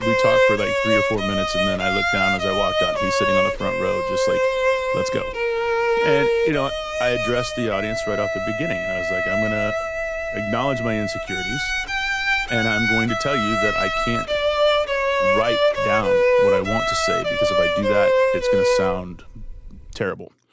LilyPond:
\new Staff \with { instrumentName = "violin" } { \time 4/4 \tempo 4 = 101 c''4 cis''4 dis''4 f''4 | dis''4 cis''4 c''2~ | c''4 ais'2 dis''4~ | dis''4 e''2.~ |
e''2. fis''4 | g''4 fis''4 e''2 | d''4 cis''4 d''8 cis''8 b'4 | e''4 d''4 c''4 b'4 | }